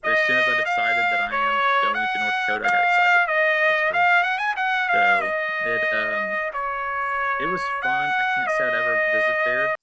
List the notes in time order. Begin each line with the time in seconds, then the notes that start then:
0.03 D#5
0.65 F5
1.30 C#5
1.94 F#5
2.63 F5
3.27 D#5
3.93 F5
4.23 F#5
4.38 G#5
4.56 F#5
4.88 F5
5.21 D#5
6.53 C#5
7.82 F#5
8.46 D#5